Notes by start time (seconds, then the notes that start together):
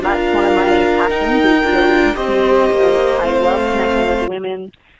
0.00 D4 F4 A#4 F5
1.08 D#4 G5
1.63 D4 F4
2.14 C4 G4 C5 D#5
2.69 A#3
3.21 A3 C4 F5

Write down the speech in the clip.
That's one of my passions is building community and I love connecting with women